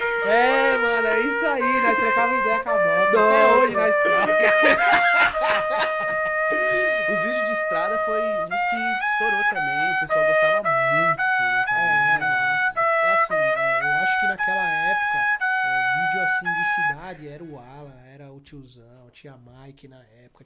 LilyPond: \new Staff \with { instrumentName = "trumpet" } { \time 4/4 \tempo 4 = 113 ais'2. c''4~ | c''4 d''4 c''4 d''4 | dis''4 f''4 dis''2~ | dis''1 |
f''8 fis''8 gis''4 fis''4 dis''4 | e''4 fis''4 gis''4 fis''4 | e''4 dis''8 e''8 fis''4 gis''4~ | gis''4 fis''2 gis''4 | }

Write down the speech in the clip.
É, mano, é isso aí, nós trocava ideia com a moto, até hoje nós troca. Os vídeos de estrada foi uns que estourou também. O pessoal gostava muito, né, Fabinho? É. Nossa. É assim, é, eu acho que naquela época é, vídeo assim de cidade, era o Alan, era o tiozão, tinha Mike na época,